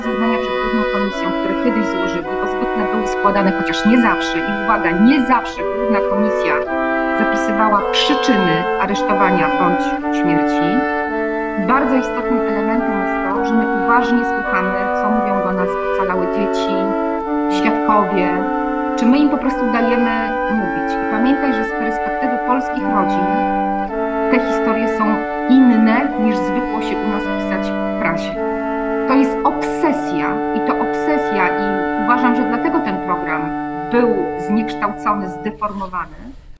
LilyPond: <<
  \new Staff \with { instrumentName = "flute" } { \time 4/4 \tempo 4 = 54 dis''4 e''4 fis''4 g''4~ | g''4 d''4 e''4 fis''4 | g''4 fis''4 e''2 | fis''4 d''4. e''4 fis''8~ |
fis''4. g''2 fis''8~ | fis''8 g''4 e''4 fis''4.~ | fis''8 e''2 fis''4.~ | fis''1 | }
  \new Staff \with { instrumentName = "oboe" } { \time 4/4 b'4. ais'8 b'2~ | b'4. a'8 g'4 c''4 | b'4 a'4. b'8 a'8 g'8 | fis'2 b'8 a'4.~ |
a'4. b'4 a'4.~ | a'8 b'4 a'2 b'8~ | b'4. a'2~ a'8~ | a'1 | }
  \new Staff \with { instrumentName = "clarinet" } { \time 4/4 fis'4 e'4 fis'4 e'4~ | e'4 g'8 fis'8 e'4 a'4 | d'2. cis'4~ | cis'4 b4 g'8 fis'8 e'8 d'8~ |
d'2~ d'8 e'4 d'8~ | d'4. cis'4 d'4.~ | d'4. cis'4 d'4.~ | d'1 | }
  \new Staff \with { instrumentName = "bassoon" } { \time 4/4 b4 cis'4 dis'4 e'4~ | e'4 b4 c'4 b8 a8 | b8 cis'8 d'4 a2 | ais4 b4. cis'4 d'8~ |
d'8 c'4 b4 cis'4 d'8~ | d'8 g4 a4 d'8 cis'8 b8 | a8 g4 a4 d4.~ | d1 | }
>>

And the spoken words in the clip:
zeznania przed Główną Komisją, które kiedyś złożyli, bo zwykle były składane, chociaż nie zawsze, i uwaga, nie zawsze Główna Komisja zapisywała przyczyny aresztowania bądź śmierci. Bardzo istotnym elementem jest to, że my uważnie słuchamy, co mówią do nas ocalałe dzieci, świadkowie, czy my im po prostu dajemy mówić. I pamiętaj, że z perspektywy polskich rodzin te historie są inne niż zwykło się u nas pisać w prasie. To jest obsesja i to obsesja, i uważam, że dlatego ten program był zniekształcony, zdeformowany,